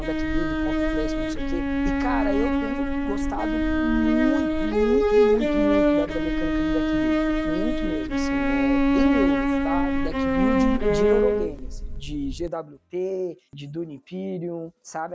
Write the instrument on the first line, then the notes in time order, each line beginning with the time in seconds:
viola
0.00 D#4
1.37 C#4
3.37 D#4
4.71 G#4
5.39 D4
6.09 D#4
8.09 C#4
10.11 C4
10.80 G#3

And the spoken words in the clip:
um deck build com work placement, não sei o quê. E, cara, eu tenho gostado muito, muito, muito, muito da, da mecânica de deck build. Muito mesmo, assim. É em euros, tá? Deck build de Eurogame, assim. De GWT, de Dune Imperium, sabe?